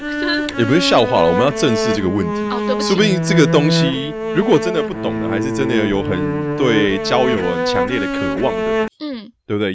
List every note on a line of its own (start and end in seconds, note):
0.00 0.49 D4
0.53 0.99 C#4
0.99 1.48 B3
1.49 1.98 A3
1.99 2.97 G#3
2.99 3.93 E3
3.93 4.91 A3
4.92 5.91 A2
5.92 6.89 D3
6.89 7.38 A3
7.40 7.88 B3
7.88 8.37 C#4
8.40 8.88 A3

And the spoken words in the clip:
就是也不是笑话了，我们要正视这个问题。哦，对不起。说不定这个东西，如果真的不懂的，还是真的有很对交友很强烈的渴望的，嗯，对不对？